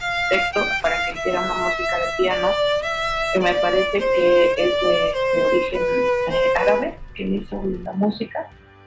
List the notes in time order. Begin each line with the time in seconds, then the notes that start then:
0.00 F5
0.52 G5
0.84 F5
1.15 E5
2.29 D5
2.82 E5
3.41 D5
3.99 C5
4.56 D5
5.13 C5
5.73 B4
6.30 C5
6.57 B4